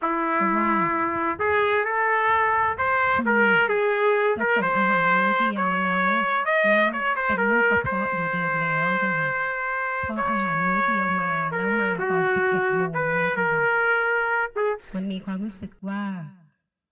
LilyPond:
\new Staff \with { instrumentName = "trumpet" } { \time 4/4 \tempo 4 = 130 e'2. gis'4 | a'2 c''4 ais'4 | gis'4. ais'8 c''2 | cis''2 dis''4 cis''8 c''8 |
ais'4 c''2.~ | c''2 cis''2~ | cis''4 ais'4 fis'2 | b'4 ais'2~ ais'8 gis'8 | }